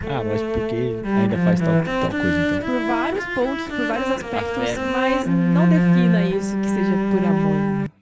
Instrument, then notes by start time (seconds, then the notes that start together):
cello
0.02 A3
1.04 G3
1.34 F3
1.60 E3
1.85 C4
2.11 D4
2.61 E4
3.17 F4
3.44 E4
3.70 D4
3.94 C4
4.20 A#3
4.75 C4
5.25 F3
6.32 G3